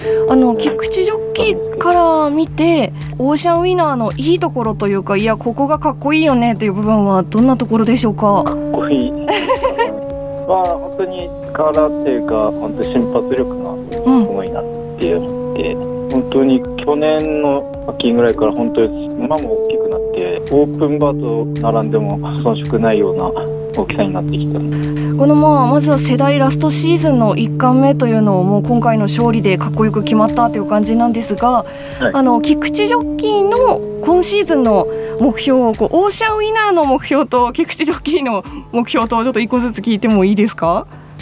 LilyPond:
\new Staff \with { instrumentName = "tuba" } { \time 4/4 \tempo 4 = 54 a2 d2~ | d2.~ d8 d'8~ | d'8 cis'2 d'4 b8~ | b8 ais4 b2 cis'8~ |
cis'8 d'4 a4 d4.~ | d8 a4 d2~ d8~ | d2. d'4 | cis'4 d'4 gis4 a4 | }